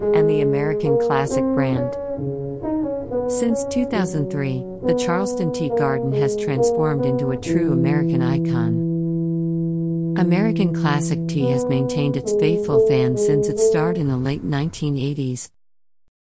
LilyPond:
\new Staff \with { instrumentName = "tuba" } { \time 4/4 \tempo 4 = 137 gis2 ais4 c'4 | cis'4 cis4 dis'8 cis'8 b4 | cis'4 fis2 b4~ | b4 ais4 gis4 ais4 |
b4 e2.~ | e1~ | e2 b2 | gis4 a4 gis4 a4 | }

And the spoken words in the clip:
and the American Classic brand. Since 2003, the Charleston Tea Garden has transformed into a true American icon. American Classic Tea has maintained its faithful fans since its start in the late 1980s.